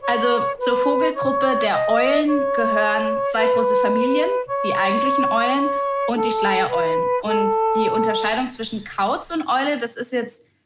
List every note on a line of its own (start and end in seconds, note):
0.00 0.56 C#5
0.58 1.13 B4
1.13 1.68 C#5
1.70 2.25 D#5
2.25 3.35 C#5
3.35 4.46 B4
4.46 6.12 C#5
6.12 6.67 A4
6.67 7.23 B4
7.24 8.35 A4